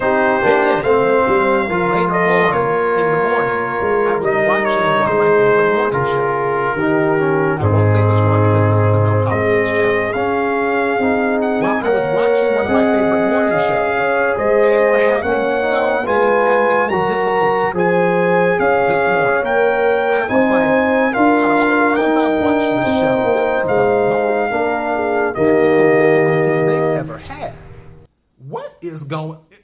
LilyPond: <<
  \new Staff \with { instrumentName = "trumpet" } { \time 4/4 \tempo 4 = 71 c''4 f''4. dis''8 cis''4~ | cis''4 dis''8 cis''8 c''4 ais'4~ | ais'4 gis'2 dis''4 | f''4. fis''16 gis''16 fis''2 |
f''4 dis''4 fis''4 gis''4 | ais''4 gis''4 f''4 g''4 | gis''4 f''4 g''2 | f''2 dis''2 | }
  \new Staff \with { instrumentName = "horn" } { \time 4/4 g'4 c''4 ais'8 a'8 ais'4~ | ais'2 gis'2 | g'4 dis'2 gis'4~ | gis'2 cis''4 dis''4~ |
dis''8 cis''8 c''4 cis''4 b'4 | ais'4 c''4 cis''2 | c''4 ais'2 c''4~ | c''4 ais'8 gis'8 g'2 | }
  \new Staff \with { instrumentName = "trombone" } { \time 4/4 dis'8 d'8 c'4 f'2~ | f'4 dis'2 f'4 | dis'8 cis'8 c'2. | cis'4 dis'4 ais'4 gis'4~ |
gis'2 cis'8 dis'8 f'4 | fis'4 gis'2 ais'4 | dis'4 f'4 dis'2~ | dis'4 d'4 ais2 | }
  \new Staff \with { instrumentName = "tuba" } { \time 4/4 c'8 ais8 a8 g8 f4 ais4~ | ais8 gis8 g4 gis4 cis4 | dis4 gis,2 gis4 | cis'4 c'4 ais4 c'4 |
cis'4 gis4 ais4 gis4 | fis4 f4 cis'4 ais4 | c'4 d'4 dis'8 d'8 c'8 ais8 | gis4 ais4 dis2 | }
>>